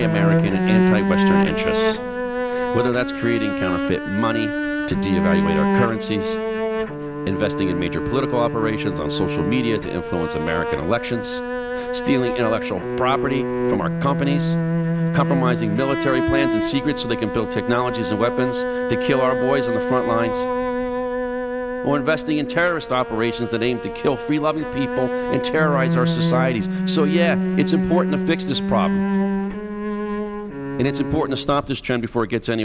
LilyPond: \new Staff \with { instrumentName = "cello" } { \time 4/4 \tempo 4 = 61 e8 fis8 g8 a8 b4 cis'4 | d'4 g4 a4 d4~ | d2 ais4 b4~ | b4 b,4 e2 |
e'4 b2.~ | b2. ais4~ | ais4 b4 e4 fis4~ | fis4 g4 gis4 cis4 | }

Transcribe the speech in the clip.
American and anti Western interests. Whether that's creating counterfeit money to devaluate our currencies, investing in major political operations on social media to influence American elections, stealing intellectual property from our companies, compromising military plans and secrets so they can build technologies and weapons to kill our boys on the front lines, or investing in terrorist operations that aim to kill free loving people and terrorize our societies. So, yeah, it's important to fix this problem. And it's important to stop this trend before it gets any